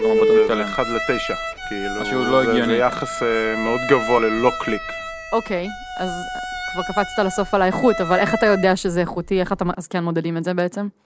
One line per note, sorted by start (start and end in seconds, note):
0.00 0.50 A4
0.50 1.54 E5
1.57 2.61 F#5
2.61 5.61 E5
5.63 7.70 F#5
7.70 8.74 E5